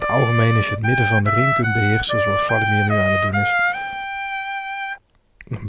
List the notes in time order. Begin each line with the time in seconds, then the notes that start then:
0.00 D5
0.82 G5
1.25 E5
1.63 F#5
2.08 D5
2.48 G5
2.89 D#5
3.32 F5
3.73 G5